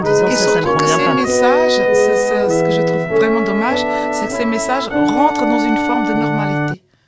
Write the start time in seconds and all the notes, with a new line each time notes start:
0.00 G#3 D#4 G#4 B4
0.63 A#3 C#4 F#4 C#5
1.23 B3 D#5
1.85 G#3 G#4
2.46 E3 E5
3.08 A3 C#4 A4
3.68 B3 D4
4.29 C#4 E4
4.90 D4 F#5
6.13 D3